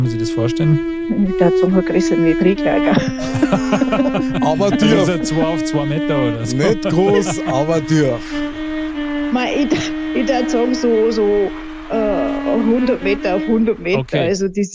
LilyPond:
\new Staff \with { instrumentName = "viola" } { \time 4/4 \tempo 4 = 141 e'2. fis'4 | e'2 d'4 c'4~ | c'2. d'4 | dis'2 d'4 dis'4~ |
dis'2.~ dis'8 d'8 | dis'4 d'4 dis'2~ | dis'1 | cis'2 b8 cis'8 dis'4 | }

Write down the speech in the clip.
man sich das vorstellen? Mit der Zunge gerissen nicht Träglager. Aber Also, tief. so 2 auf 2 Meter oder so. Nicht groß, aber tief. Ich, ich würde sagen, so, so äh, 100 Meter auf 100 Meter. Okay. Also das